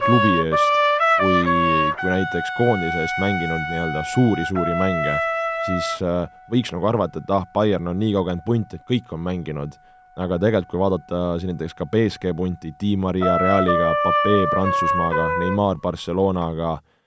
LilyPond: \new Staff \with { instrumentName = "trumpet" } { \time 4/4 \tempo 4 = 123 cis''4 d''4 e''8 d''8 cis''4 | fis''1~ | fis''4~ fis''16 e''2~ e''8.~ | e''16 fis''2.~ fis''8.~ |
fis''1~ | fis''1~ | fis''2. e''4 | d''2 cis''4 b'4 | }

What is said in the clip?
klubi eest kui, kui näiteks koondise eest mänginud nii-öelda suuri-suuri mänge siis äh, võiks nagu arvata, et ah, Bayern on nii kogenud punt, et kõik on mänginud, aga tegelikult kui vaadata siin näiteks ka BSG punti, Di Maria Realiga, Pape Prantsusmaaga, Neimar Barcelonaga,